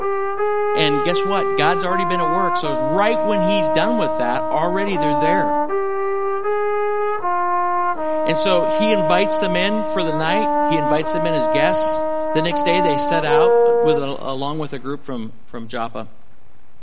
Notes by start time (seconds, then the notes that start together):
0.00 G4
0.37 G#4
1.09 G4
1.88 F4
2.62 D#4
4.94 D4
5.68 G4
6.43 G#4
7.22 F4
7.96 D#4
10.25 D4
11.01 D#4
12.49 D4
13.26 A#3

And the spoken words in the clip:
And guess what? God's already been at work. So right when he's done with that, already they're there. And so he invites them in for the night. He invites them in as guests. The next day they set out with a, along with a group from, from Joppa.